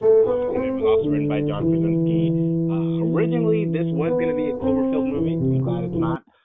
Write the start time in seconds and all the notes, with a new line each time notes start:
0.01 A3
0.26 B3
0.55 C4
0.80 A3
1.01 D3
1.60 E3
4.06 B3
4.61 C4
5.16 E3
5.39 C3
5.65 F3
5.93 E3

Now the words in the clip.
Um, and it was also written by John Krasinski. Uh, originally, this was going to be a Cloverfield movie. I'm glad it's not